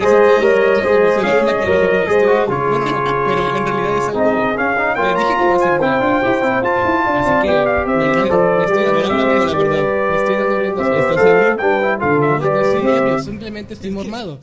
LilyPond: <<
  \new Staff \with { instrumentName = "trumpet" } { \time 4/4 \tempo 4 = 145 dis''2. f''8 dis''8~ | dis''2 cis''2~ | cis''2 dis''4 f''4 | g''8 ais''4 gis''8 g''2 |
a''2 g''8 f''8 e''4 | d''2 e''4 d''4~ | d''2 e''4 f''4 | g''4 f''8 e''8 d''4 e''4 | }
  \new Staff \with { instrumentName = "horn" } { \time 4/4 c''4 cis''4 c''4 cis''4~ | cis''4 c''4 gis'2~ | gis'1 | cis''4 c''2.~ |
c''4 d''2 c''4~ | c''4 b'4 c''4 b'4~ | b'2 c''2 | b'4 a'4 b'4 c''4 | }
  \new Staff \with { instrumentName = "trombone" } { \time 4/4 gis'4 ais'4 gis'2 | ais'4 gis'8 fis'8 f'2~ | f'2 dis'4 cis'8 dis'8 | f'2 e'8 f'8 g'8 e'8 |
f'2 g'2 | a'4 g'2.~ | g'2. a'4 | d'8 e'8 f'4 g'2 | }
  \new Staff \with { instrumentName = "tuba" } { \time 4/4 gis4 g4 gis4 cis'4 | fis4 gis4 cis2~ | cis2 c'4 cis'4 | ais4 f'4 c'8 d'8 e'8 c'8 |
f'8 e'8 d'8 c'8 b4 c'4 | f4 g4 c'4 g4~ | g2 c'8 b8 a4 | g4 d4 g4 c'4 | }
>>